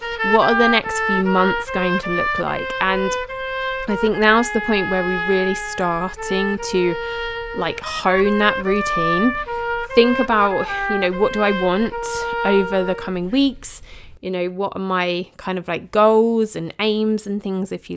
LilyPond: \new Staff \with { instrumentName = "oboe" } { \time 4/4 \tempo 4 = 146 ais'8 a'8 g'4 a'4 ais'4 | c''4 d''4 c''4 b'4 | c''4. ais'8 gis'2~ | gis'2. a'4 |
ais'2. dis''8 cis''8 | c''4 d''2 ais'4 | c''4 ais'8 gis'8 g'4 c''4~ | c''4 ais'2. | }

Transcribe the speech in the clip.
what are the next few months going to look like? And I think now's the point where we're really starting to like hone that routine. Think about, you know, what do I want over the coming weeks? You know, what are my kind of like goals and aims and things, if you